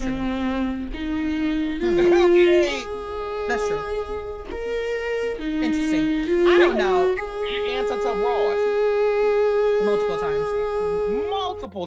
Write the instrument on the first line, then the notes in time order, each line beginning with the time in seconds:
viola
0.00 C4
0.93 D#4
1.80 F4
2.67 G#4
4.51 A#4
5.39 D#4
6.27 F4
6.73 F#4
7.16 G#4